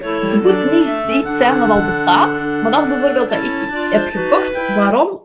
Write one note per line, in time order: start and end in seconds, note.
0.00 0.21 A3
0.00 0.43 E4
0.00 3.71 A4
0.00 0.41 C#5
0.21 0.41 G3
0.41 0.62 F#3
0.41 1.02 D4
0.41 0.84 D5
0.63 0.81 D3
0.81 1.22 A3
0.81 1.23 E5
1.02 1.23 C#4
1.23 2.87 D3
1.23 3.29 D4
1.23 3.28 F#5
2.88 3.29 D4
3.28 3.68 C#4
3.28 3.70 E4
3.28 4.51 A5
3.68 4.09 D4
3.68 4.12 F4
3.68 3.91 D5
3.92 4.13 C5
4.11 4.52 D#4
4.11 4.53 F#4
4.11 4.91 B4
4.53 4.91 E4
4.53 4.91 G5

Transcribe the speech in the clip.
het moet niet iets zijn dat al bestaat. Maar dat is bijvoorbeeld dat ik heb gekocht. Waarom?